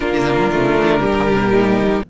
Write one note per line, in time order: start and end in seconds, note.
0.00 0.51 A#3
0.00 1.51 D4
0.00 1.00 F4
0.00 2.03 A#4
0.51 1.00 A3
1.00 2.01 G3
1.00 2.01 G4
1.51 2.02 D#4